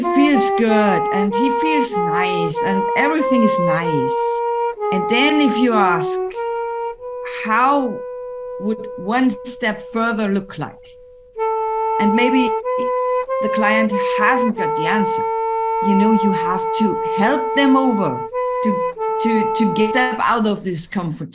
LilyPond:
\new Staff \with { instrumentName = "saxophone" } { \time 4/4 \tempo 4 = 95 f'8 g'8 gis'4 ais'4 gis'4 | ais'4 c''4 ais'4. gis'8~ | gis'4 fis'4 ais'4 b'4~ | b'1~ |
b'2 a'2 | b'4 c''4 b'4 a'4~ | a'1~ | a'4 b'4 a'2 | }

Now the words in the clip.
feels good and he feels nice and everything is nice and then if you ask how would one step further look like? And maybe the client hasn't got the answer. You know you have to help them over to to to get step out of this comfort